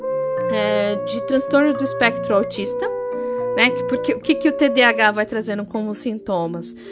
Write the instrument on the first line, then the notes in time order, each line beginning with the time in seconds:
horn
0.00 C5
0.83 C#5
2.54 B4
4.23 C#5